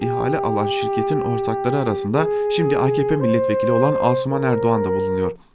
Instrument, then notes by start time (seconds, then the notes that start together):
horn
0.00 G4
2.13 G#4
3.19 C5
4.30 A#4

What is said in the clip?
ihale alan şirketin ortakları arasında şimdi AKP milletvekili olan Asuman Erdoğan da bulunuyor.